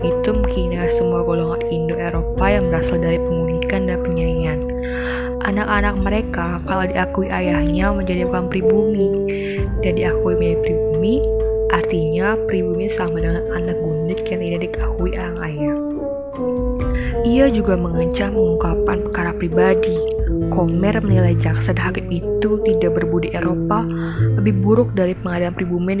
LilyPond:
\new Staff \with { instrumentName = "tuba" } { \time 4/4 \tempo 4 = 77 b4 ais2 b4~ | b1~ | b8 cis'4 d'8 cis'8 b8 a8 g8~ | g8 a2.~ a8~ |
a1 | d'8 cis'8 b4 ais4 b8 a8 | gis4 a4 e4 a,4 | fis8 gis8 a4 e4 a,4 | }